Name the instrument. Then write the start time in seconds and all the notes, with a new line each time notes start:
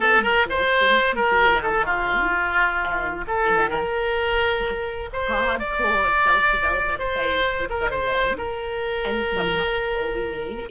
oboe
0.00 A4
0.22 A#4
0.49 C5
1.15 A#4
1.62 A4
1.85 F4
3.27 A4
3.70 A#4
5.12 C5
5.59 D5
6.98 C5
7.69 A#4
7.90 C5
8.37 A#4